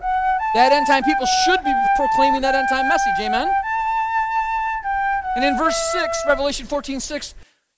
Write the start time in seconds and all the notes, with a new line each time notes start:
0.00 F#5
0.38 A5
1.01 G5
1.20 F#5
1.63 G5
1.99 A5
2.43 G5
3.22 F#5
3.42 G5
3.62 A5
4.83 G5
5.21 F#5
5.62 E5